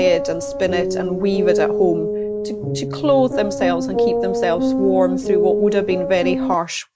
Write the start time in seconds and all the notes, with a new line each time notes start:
0.00 C#4
0.67 F#3
1.31 G#3
2.62 C#3
3.30 C#4
3.58 C4
3.93 A#3
4.57 C4
5.23 G#3
5.89 C#4
6.20 C4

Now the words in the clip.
it and spin it and weave it at home to to clothe themselves and keep themselves warm through what would have been very harsh